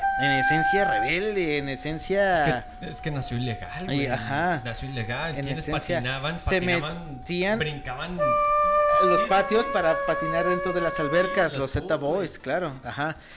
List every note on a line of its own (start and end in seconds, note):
0.00 1.09 G5
1.09 8.17 F#5
8.17 9.26 D5
9.27 11.45 C#5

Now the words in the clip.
en esencia rebelde, en esencia... Es que, es que nació ilegal, güey. ajá. Nació ilegal. En Quienes esencia, patinaban, se patinaban, metían- brincaban. los Sí, patios sí. para patinar dentro de las albercas, Sí, los los Z pubs, Boys, claro, ajá,